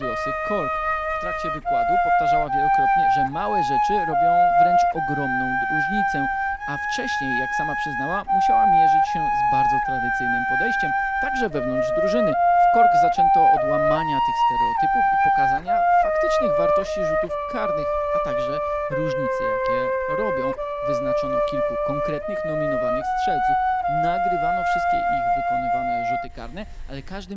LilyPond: \new Staff \with { instrumentName = "flute" } { \time 4/4 \tempo 4 = 73 dis''2 f''4 g''4 | gis''4 f''4 g''2 | gis''2 g''4 gis''4 | g''2 dis''4 f''4 |
g''8 dis''8 ais''4 g''4 f''8 dis''8 | d''8 dis''8 d''2 c''4~ | c''4 d''2 dis''4 | fis''4 f''2. | }